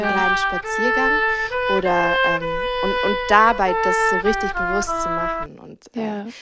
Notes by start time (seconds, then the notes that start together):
0.02 G4
0.63 A4
1.50 B4
1.84 C5
2.40 B4
3.65 A4
4.24 G4
4.54 F4
4.86 E4